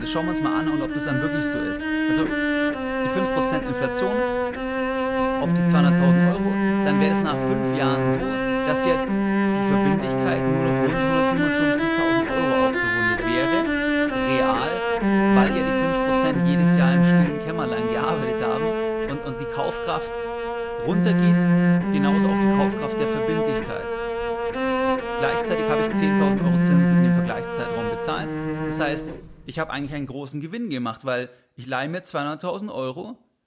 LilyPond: \new Staff \with { instrumentName = "cello" } { \time 4/4 \tempo 4 = 66 dis'4 d'4 dis'8 d'8 c'4 | b4 c'4 f4 g4 | c4 c'4 g4 c4 | c'8 d'8 e'8 c'8 f'8 e'8 d'8 c'8 |
ais8 g8 c'4 f4 a4~ | a4 ais2 f4 | g4 a4 ais4 c'8 ais8 | a8 g8 f4 ais4 dis4 | }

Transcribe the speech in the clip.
Das schauen wir uns mal an und ob das dann wirklich so ist. Also die 5% Inflation auf die 200.000 Euro, dann wäre das nach fünf Jahren so, dass ja die Verbindlichkeit nur noch rund 157.000 Euro aufgerundet wäre, real, weil ja die 5% jedes Jahr im stillen Kämmerlein gearbeitet haben und, und die Kaufkraft runtergeht, genauso auch die Kaufkraft der Verbindlichkeit. Gleichzeitig habe ich 10.000 Euro Zinsen in dem Vergleichszeitraum bezahlt. Das heißt, ich habe eigentlich einen großen Gewinn gemacht, weil ich leihe mir 200.000 Euro